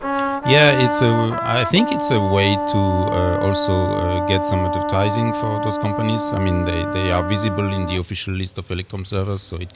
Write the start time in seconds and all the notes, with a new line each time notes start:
0.02 C#4
0.42 D4
1.31 E4
1.76 D4